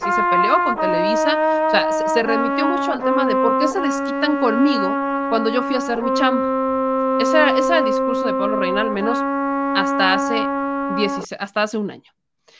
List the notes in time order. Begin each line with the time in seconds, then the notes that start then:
0.02 F4
0.76 D#4
2.24 C#4
2.99 C4
3.74 C#4
5.99 C4
8.98 C#4